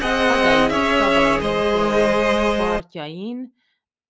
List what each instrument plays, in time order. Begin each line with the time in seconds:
0.00 cello C4, viola G#4, violin D#5 F#5
0.68 cello C#4, violin C#5 E5
1.41 cello G#3, violin C5 D#5